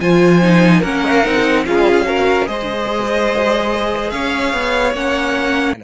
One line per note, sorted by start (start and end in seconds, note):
0.00 0.82 F3
0.00 0.41 F4
0.00 0.80 C5
0.00 0.82 G#5
0.41 0.82 D#4
0.80 1.24 A#3
0.80 1.23 C#4
0.80 1.62 A#4
0.80 1.65 F#5
1.23 1.66 C4
1.23 1.64 D#4
1.65 2.47 C#4
1.65 2.04 F4
1.65 2.06 G#4
1.65 2.47 F5
2.04 2.45 F#4
2.04 2.47 A#4
2.45 4.11 G#3
2.45 4.91 G#4
2.45 4.11 C5
2.45 4.10 D#5
4.10 4.53 C#4
4.10 5.73 C#5
4.10 4.92 F5
4.53 4.93 B3
4.93 5.73 A#3
4.93 5.73 C#4
4.93 5.73 F#5